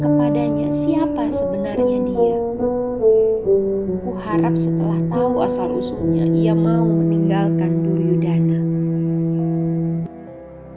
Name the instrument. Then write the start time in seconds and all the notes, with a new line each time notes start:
tuba
0.00 D4
1.30 C#4
1.75 B3
2.14 A#3
2.58 B3
2.99 A3
3.44 G3
3.86 F#3
4.29 E3
5.13 B3
5.99 E3